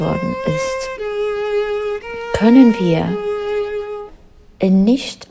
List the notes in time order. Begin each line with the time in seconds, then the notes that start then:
0.00 C5
0.98 G#4
2.01 A#4
3.06 G#4